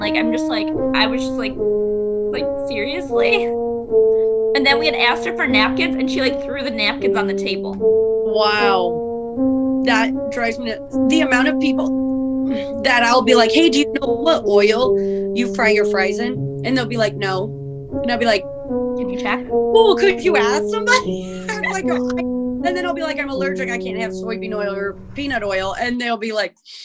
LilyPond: \new Staff \with { instrumentName = "tuba" } { \time 4/4 \tempo 4 = 77 dis'4 c'4 gis4 cis'4 | ais4 a4 ais4 c'4 | cis'4 g4 a4 ais4 | c'4 cis'4 c'2 |
cis'4 a4 ais8 gis8 g4 | gis4 cis2 cis'4 | b4 ais4 gis4 fis4 | b4 cis'4 fis2 | }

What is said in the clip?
Like, I'm just like, I was just like, like, seriously? And then we had asked her for napkins and she like threw the napkins on the table. Wow. That drives me nuts. The amount of people, that I'll be like, hey, do you know what oil you fry your fries in? And they'll be like, no. And I'll be like, can you check? Oh, could you ask somebody? like, oh, I, and then I'll be like, I'm allergic. I can't have soybean oil or peanut oil. And they'll be like,